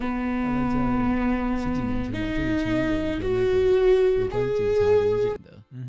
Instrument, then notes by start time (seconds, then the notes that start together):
viola
0.00 B3
2.13 D#4
3.21 F#4
4.31 G#4